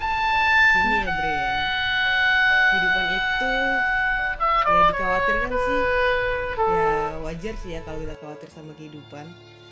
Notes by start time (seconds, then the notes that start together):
0.00 A5
1.06 F#5
4.39 E5
4.65 D5
4.92 C#5
5.50 B4
6.57 A4